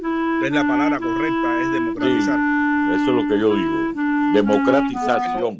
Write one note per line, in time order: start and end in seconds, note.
0.00 0.48 E4
0.48 0.97 D4
0.98 1.95 E4
1.95 3.43 D4
3.46 3.93 E4
3.93 4.42 D4
4.42 4.91 C#4
4.91 5.41 B3